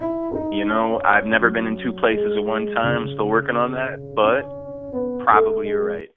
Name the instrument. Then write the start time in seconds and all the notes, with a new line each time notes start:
tuba
0.00 E4
0.34 D#4
0.70 C#4
1.40 F#3
2.10 G#3
2.83 C#3
4.23 C#4
4.92 B3
5.32 A3
5.64 G#3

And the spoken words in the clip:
You know, I've never been in two places at one time. I'm still working on that, but probably you're right.